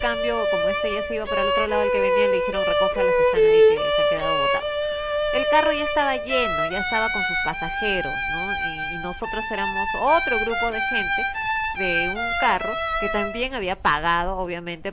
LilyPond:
\new Staff \with { instrumentName = "violin" } { \time 4/4 \tempo 4 = 143 d''2. cis''4 | b'2 d''4 b'4 | a'4 d''4 cis''4 d''4~ | d''2. e''4 |
fis''2 g''2~ | g''2 a''2 | g''4 f''8 g''4. a''4 | g''4 f''4 e''2 | }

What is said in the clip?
cambio, como este ya se iba para el otro lado, el que venía, le dijeron recoge a los que están ahí que se han quedado botados. El carro ya estaba lleno, ya estaba con sus pasajeros, ¿no? Y, y nosotros éramos otro grupo de gente de un carro que también había pagado, obviamente,